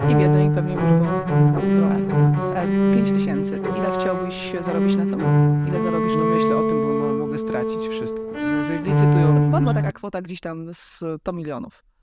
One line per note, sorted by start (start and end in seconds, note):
0.00 0.77 D3
0.78 1.04 E3
1.05 1.29 F#3
1.29 1.55 D3
1.58 2.11 G3
2.11 2.34 D3
2.34 2.60 F#3
2.61 3.65 G3
3.68 4.69 F#3
4.69 5.21 G3
5.22 5.73 D3
5.73 8.34 A3
8.34 8.86 D4
8.87 9.90 D3